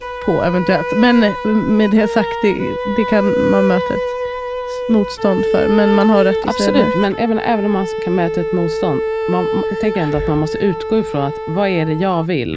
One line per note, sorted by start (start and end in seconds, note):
0.00 1.94 B4
1.95 2.58 A#4
2.58 5.16 B4
5.16 6.45 A4
6.45 7.10 B4
7.11 12.26 A4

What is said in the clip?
på eventuellt. Men eh, med det sagt, det, det kan man möta ett motstånd för. Men man har rätt att säga Absolut, men menar, även om man kan möta ett motstånd. Man, jag tänker ändå att man måste utgå ifrån att vad är det jag vill?